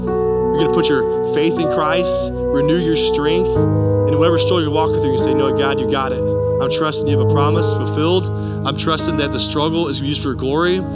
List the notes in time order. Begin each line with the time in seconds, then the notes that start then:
0.00 A4
1.61 D5
1.83 C#5
2.33 B4
2.77 A4
3.72 B4
4.60 A4
5.99 B4
6.90 A4